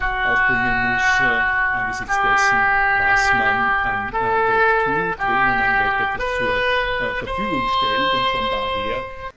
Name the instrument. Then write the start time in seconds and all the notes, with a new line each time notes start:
oboe
0.00 F#4
2.07 G4
4.12 A4
5.18 G4
6.18 B4
7.26 C5